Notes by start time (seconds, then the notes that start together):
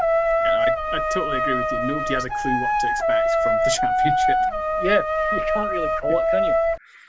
0.00 E5
0.75 D#5
2.29 G#5
3.00 E5
3.75 F#5
4.50 D#5
6.01 E5